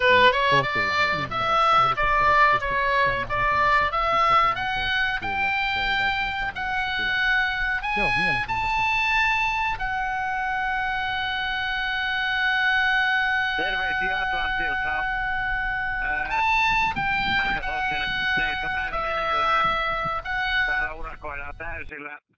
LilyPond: \new Staff \with { instrumentName = "oboe" } { \time 4/4 \tempo 4 = 92 b'8 cis''8 d''4 e''4 d''4 | cis''4 d''4 e''4 fis''4 | g''2 fis''2 | gis''4 a''2 fis''4~ |
fis''1~ | fis''1~ | fis''4 a''4 g''4 fis''4~ | fis''4 e''2 fis''4 | }